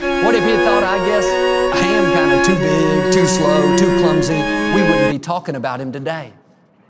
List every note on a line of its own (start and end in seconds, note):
0.00 0.41 C#4
0.00 0.86 F4
0.00 4.72 C#5
0.00 0.86 G#5
0.41 0.84 B3
0.86 1.28 A#3
0.86 1.71 F#4
0.86 1.72 A#5
1.29 1.71 B3
1.71 2.56 C#4
1.71 2.57 F4
1.71 2.58 G#5
2.56 4.27 F#3
2.56 3.43 F#4
2.56 4.30 A#5
3.44 4.28 F4
4.28 5.12 G#3
4.28 5.12 D#4
4.28 5.12 G#5
4.73 5.12 C5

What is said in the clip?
What if he had thought, I guess I am kind of too big, too slow, too clumsy? We wouldn't be talking about him today.